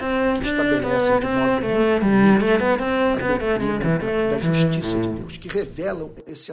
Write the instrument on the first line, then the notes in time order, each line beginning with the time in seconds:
cello
0.00 C4
0.43 D4
0.82 B3
1.22 C4
1.61 A3
2.01 G3
2.41 A3
2.59 B3
2.79 C4
3.20 B3
3.40 A3
3.60 G#3
3.83 E3
4.00 A3
4.42 E3
4.81 A2